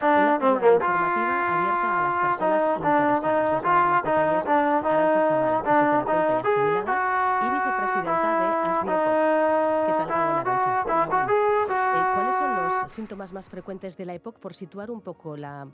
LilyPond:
\new Staff \with { instrumentName = "trombone" } { \time 4/4 \tempo 4 = 149 d'4 c'8 ais8 f'2~ | f'2 dis'4 d'4 | dis'4 f'4 dis'4 d'4 | dis'2 d'4 dis'4 |
gis'4 fis'2. | e'2 dis'2~ | dis'4 e'4 fis'4 e'8 fis'8 | gis'4 fis'2. | }